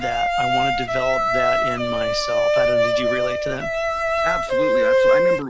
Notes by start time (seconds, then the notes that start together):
0.00 F5
0.87 E5
1.77 D5
3.60 E5
4.49 C5